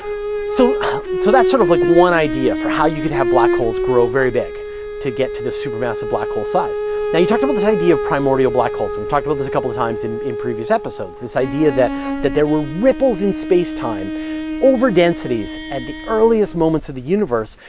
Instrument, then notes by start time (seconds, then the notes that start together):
viola
0.00 G#4
1.05 F#4
1.58 F4
2.09 D#4
3.12 F4
3.63 F#4
4.16 G#4
11.38 C#4
12.45 D#4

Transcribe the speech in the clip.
So, so that's sort of like one idea for how you could have black holes grow very big to get to this supermassive black hole size. Now, you talked about this idea of primordial black holes. We've talked about this a couple of times in, in previous episodes. This idea that, that there were ripples in space time over densities at the earliest moments of the universe